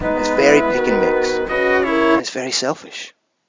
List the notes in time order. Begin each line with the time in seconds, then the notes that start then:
0.00 G#3 B3 D#4 B4
0.37 E4
0.73 D#3 F#4
1.48 C#3 F#4 B4 D#5
1.83 E4 A#4 C#5